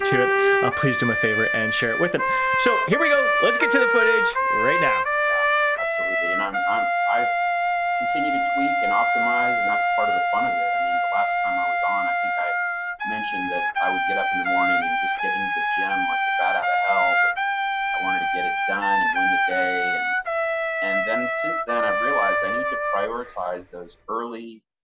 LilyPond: \new Staff \with { instrumentName = "trumpet" } { \time 4/4 \tempo 4 = 83 g'4 d''2 c''4 | d''4 ais'4 c''4 d''4 | e''4 f''2.~ | f''1~ |
f''2 gis''4 g''4 | f''8 g''8 gis''4 g''4 f''4 | g''2 a''8 g''8 fis''4 | e''2 d''2 | }